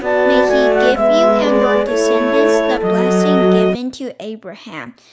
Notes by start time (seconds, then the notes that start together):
0.00 B3 F#4 D5 A5
0.47 A3 G#5
0.74 F#5
0.94 G#3 B3 E5
1.41 G#4 D5
1.85 A3 E4 A4 C#5
2.82 F#3 F#4 D#5